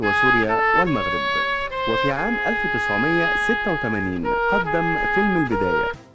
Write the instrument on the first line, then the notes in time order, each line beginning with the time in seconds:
oboe
0.02 G#4
0.47 A4
0.85 C#5
1.70 C5
2.14 G#4
4.23 A#4
4.64 G#4
5.50 A#4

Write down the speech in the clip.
وسوريا والمغرب. وفي عام 1986 قدم فيلم البداية